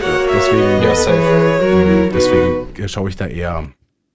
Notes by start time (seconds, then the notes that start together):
0.00 A#3 F#4 C#5 F#5
0.28 E5
0.54 B3 D#5
0.79 G#4 B4
0.93 A4
1.06 E3 G#4 C#5
1.59 F#3 F#4 A#4
1.86 E4
2.10 B2 D#4 F#4 B4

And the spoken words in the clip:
ja, ja. Deswegen, Ja, safe. mh, deswegen äh, schaue ich da eher